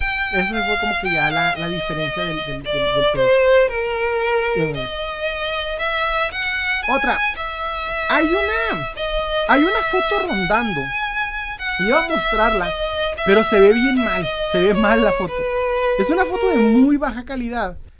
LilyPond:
\new Staff \with { instrumentName = "violin" } { \time 4/4 \tempo 4 = 114 g''4 f''4 g''8 f''8 dis''4~ | dis''4 d''4 c''4 ais'4~ | ais'4 dis''2 e''4 | fis''4 gis''4 e''2~ |
e''4 dis''4 e''4. fis''8 | gis''2 fis''4 e''4 | dis''4 e''4 fis''8 e''8 dis''4 | cis''4 b'2 ais'4 | }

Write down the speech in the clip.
esa fue como que ya la, diferencia del, del, del pedo. Otra, hay una, hay una foto rondando. Iba a mostrarla, pero se ve bien mal. Se ve mal la foto. Es una foto de muy baja calidad